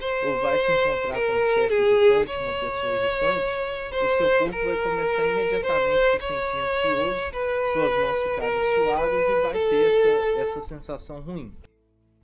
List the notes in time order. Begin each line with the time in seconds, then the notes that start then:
0.00 C5
1.14 A#4
1.69 G#4
2.26 C#5
3.92 C5
4.51 A#4
5.63 C5
6.20 C#5
7.32 B4
8.40 A#4
8.96 B4
9.53 A4